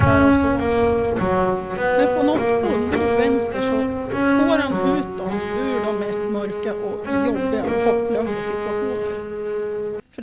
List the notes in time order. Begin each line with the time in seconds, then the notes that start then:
0.00 C#4
0.59 A#3
1.19 F#3
1.76 B3
2.38 A#3
2.64 G#3
2.94 A#3
3.51 C4
4.12 C#4
4.71 F#3
5.29 G#3
7.05 C#4
7.34 C4
7.66 A#3
8.25 G#3